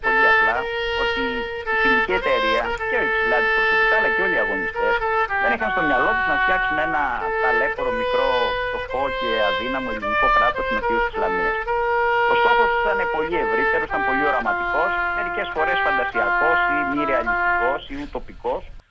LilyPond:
\new Staff \with { instrumentName = "oboe" } { \time 4/4 \tempo 4 = 108 a'4 ais'2 a'8. ais'16 | c''8. ais'16 a'2.~ | a'8 ais'8 a'8 g'8 fis'2~ | fis'4 a'4 b'2 |
c''2 d''4 c''8 ais'8 | a'4 ais'2. | a'4 g'4 f'2 | g'4 f'4. e'8 f'4 | }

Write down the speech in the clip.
πολύ απλά ότι η φιλική εταιρεία και ο Υψηλάντης προσωπικά αλλά και όλοι οι αγωνιστές δεν είχαν στο μυαλό τους να φτιάξουν ένα ταλέπορο μικρό φτωχό και αδύναμο ελληνικό κράτος νοτίους της Λαμίας. Ο στόχος ήταν πολύ ευρύτερος, ήταν πολύ οραματικός, μερικές φορές φαντασιακός ή μη ρεαλιστικός ή ουτοπικός,